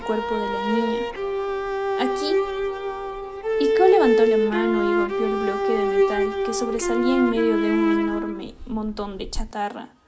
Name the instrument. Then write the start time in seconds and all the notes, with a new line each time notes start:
violin
0.00 A#4
1.15 G4
3.42 A4
4.53 F4
5.09 G4
6.80 F4
7.35 E4